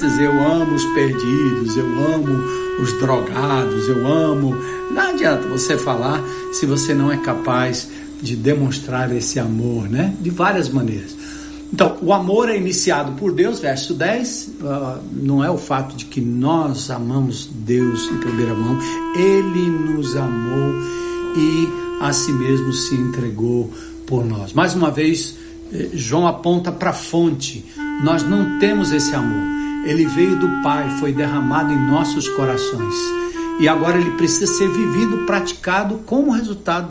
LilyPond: \new Staff \with { instrumentName = "clarinet" } { \time 4/4 \tempo 4 = 54 d'8 e'8 fis'8 e'8 fis'4 g'4 | fis'2 e'4 d'4~ | d'1~ | d'1 |
e'2 f'2~ | f'4 e'2.~ | e'4 d'2 cis'4 | d'4 g'8 f'8 e'4 f'4 | }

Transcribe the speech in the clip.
dizer eu amo os perdidos, eu amo os drogados, eu amo. Não adianta você falar se você não é capaz de demonstrar esse amor, né? De várias maneiras. Então, o amor é iniciado por Deus, verso 10, uh, ah, não é o fato de que nós amamos Deus em primeira mão, Ele nos amou e a si mesmo se entregou por nós. Mais uma vez, eh, João aponta para a fonte, nós não temos esse amor, ele veio do Pai, foi derramado em nossos corações e agora ele precisa ser vivido, praticado como resultado